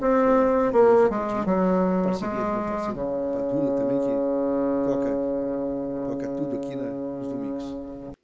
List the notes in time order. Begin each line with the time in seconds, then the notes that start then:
0.00 C4
0.72 A#3
1.09 G#3
1.45 F#3
2.20 G#3
2.94 C#3